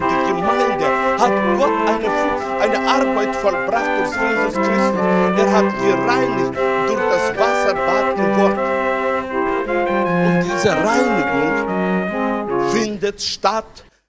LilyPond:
<<
  \new Staff \with { instrumentName = "trumpet" } { \time 4/4 \tempo 4 = 149 c''4 d''4 e''4 d''4 | c''4 d''4 e''2~ | e''8. f''8 g''4 f''4 e''8.~ | e''16 d''4. c''2~ c''16~ |
c''16 e''4 fis''4 g''4 e''8.~ | e''16 d''4 e''4.~ e''16 c''4 | f''8 g''8 gis''4 g''4 f''4~ | f''4 dis''2 cis''4 | }
  \new Staff \with { instrumentName = "saxophone" } { \time 4/4 g'2 c''4 b'4 | a'4 g'2.~ | g'2~ g'16 a'8 b'8 c''8.~ | c''4~ c''16 b'4 g'4.~ g'16~ |
g'16 c''2 d''4 c''8.~ | c''16 b'4 c''4.~ c''16 g'4 | c''2 cis''8 dis''8 gis'4 | ais'2 gis'2 | }
  \new Staff \with { instrumentName = "saxophone" } { \time 4/4 e'4 g'2~ g'8 f'8 | e'4 d'4 c'2~ | c'4~ c'16 d'4 c'8 d'8 e'8 c'16~ | c'16 a'4 g'4 e'4.~ e'16~ |
e'16 g'4 a'4 g'4.~ g'16~ | g'2. e'4 | f'2~ f'8 dis'8 cis'4~ | cis'2 c'4 f'4 | }
  \new Staff \with { instrumentName = "cello" } { \time 4/4 c'4 b4 c'4 g4 | a4 b4 c'2~ | c'4~ c'16 b4 a4 g8.~ | g16 fis4 g4 c4.~ c16~ |
c16 c'4 b8 a8 b4 c'8.~ | c'16 g4 c'2~ c'16 ais8 | gis8 g8 f4 ais8 c'8 cis'8 c'8 | ais8 gis8 fis4 gis4 cis4 | }
>>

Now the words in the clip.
die Gemeinde, hat Gott eine, eine Arbeit vollbracht durch Jesus Christus. Er hat gereinigt durch das Wasserbad im Wort. Und diese Reinigung findet statt,